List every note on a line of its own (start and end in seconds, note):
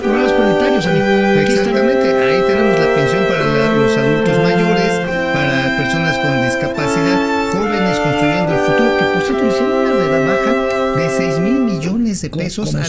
0.00 0.85 B3
0.00 0.84 D4
0.00 0.82 G4
0.00 1.71 G5
0.82 1.68 G3
0.82 3.38 G4
0.82 1.66 B4
1.68 2.53 C4
1.68 6.77 C5
1.68 4.24 E5
2.53 3.38 A#3
3.38 4.22 A3
3.38 5.07 A4
4.22 5.07 F3
4.22 5.06 F5
5.06 6.75 C4
5.06 7.61 E4
5.06 6.74 G5
6.74 7.60 C#4
6.74 8.46 A4
6.74 7.58 A5
7.61 9.29 D4
7.61 8.45 D4
7.61 8.46 F5
8.45 9.29 B3
8.45 11.85 G4
8.45 9.32 G5
9.29 11.82 C4
9.29 11.84 C4
9.29 11.85 E5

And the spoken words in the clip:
programas prioritarios, amigo. Aquí están. Exactamente, ahí tenemos la pensión para la- los adultos mayores, para personas con discapacidad, jóvenes construyendo el futuro, que por cierto le hicieron una rebaja de 6 mil millones de pesos como, a,